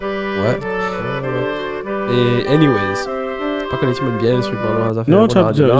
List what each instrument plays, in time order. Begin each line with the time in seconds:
0.00 bassoon G3, clarinet G4, oboe B4, flute D5
0.60 bassoon F#3, oboe A4, clarinet A4
0.92 oboe B4
1.21 bassoon D3, clarinet G4, oboe C5
1.54 clarinet F#4
1.83 bassoon G3, clarinet G4, oboe B4
2.43 bassoon B3, oboe D5, flute G5
3.05 bassoon C4, oboe C5, flute E5
3.38 bassoon D4
3.64 bassoon E4, flute C5
3.94 bassoon F4
4.28 bassoon G3, oboe B4, flute D5
4.59 clarinet F4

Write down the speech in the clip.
Ouais, ouais, ouais, ouais. Mais, anyways, pas connaître bien ce truc, moi. Non,